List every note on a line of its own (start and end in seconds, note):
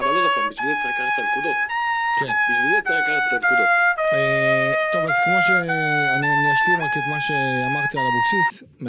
0.00 0.54 C#5
0.57 1.68 G#5
1.68 2.25 A#5
2.27 2.83 G#5
2.85 3.41 F#5
3.42 3.96 F5
3.96 5.07 D#5
5.07 5.64 F5
5.67 6.22 F#5
6.22 6.79 A5
6.79 7.92 G#5
7.95 8.50 A#5